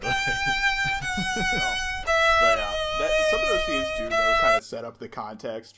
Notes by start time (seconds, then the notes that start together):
0.03 G5
1.01 F#5
2.07 E5
2.56 D#5
4.10 E5